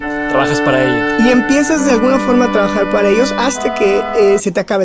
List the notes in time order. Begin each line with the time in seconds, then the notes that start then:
0.00 D3 D4 A4 F#5
1.75 G3 B4 D5
3.52 G#3 B3 E5